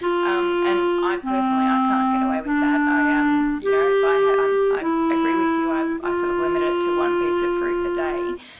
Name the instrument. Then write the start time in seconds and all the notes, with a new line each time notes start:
clarinet
0.01 F4
1.22 C4
2.44 D4
3.62 G4
4.80 E4
6.01 F4